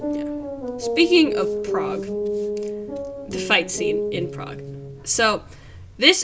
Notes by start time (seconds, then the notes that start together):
0.00 D4
0.40 C#4
0.61 B3
0.81 A#3
1.24 G#3
1.66 G3
2.05 G#3
2.87 C#4
3.31 F#3
3.76 G#3
4.13 C#3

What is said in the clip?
Yeah. Speaking of Prague, the fight scene in Prague. So, this